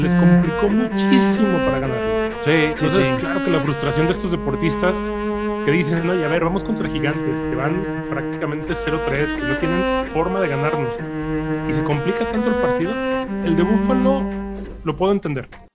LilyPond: \new Staff \with { instrumentName = "cello" } { \time 4/4 \tempo 4 = 131 f4 ais8 a8 g4 c'4 | a4 ais4 c'4 cis'4 | ais4 gis2.~ | gis4 ais4 dis2~ |
dis2. ais4 | dis'8 d'8 c'4 ais2 | dis2 ais4 b4 | c'4 g2. | }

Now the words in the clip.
les complicó muchísimo para ganarlo. Sí, sí, Entonces, sí. claro que la frustración de estos deportistas que dicen, oye, a ver, vamos contra gigantes, que van prácticamente 0-3, que no tienen forma de ganarnos, y se complica tanto el partido, el de Búfalo lo puedo entender,